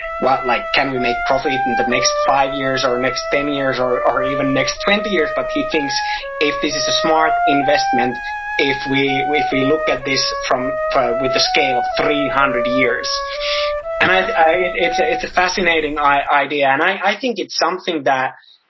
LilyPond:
\new Staff \with { instrumentName = "flute" } { \time 4/4 \tempo 4 = 126 e''2 f''4 g''4 | d''4 e''2. | d''2 dis''2 | gis''4 cis''4 dis''4 f''4 |
g''4 gis''2 fis''4 | dis''4 cis''4 dis''4 e''4 | fis''4 e''4 d''4 cis''4 | d''4 e''2 fis''4 | }